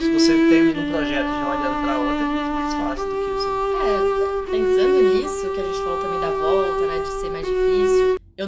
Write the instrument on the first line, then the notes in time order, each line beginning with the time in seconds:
viola
0.00 E4
0.74 D4
2.97 G4
4.47 F#4
5.23 G4
7.43 F#4